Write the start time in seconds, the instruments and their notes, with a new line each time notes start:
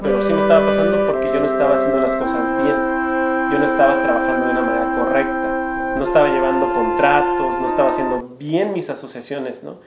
0.00 bassoon G3, clarinet G4, oboe B4, flute D5
1.11 bassoon C4, oboe C5, flute E5
2.20 clarinet E4, flute G5
6.01 clarinet F4, bassoon F4, flute A5
7.63 bassoon D#4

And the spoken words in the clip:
pero sí me estaba pasando porque yo no estaba haciendo las cosas bien, yo no estaba trabajando de una manera correcta, no estaba llevando contratos, no estaba haciendo bien mis asociaciones, ¿no?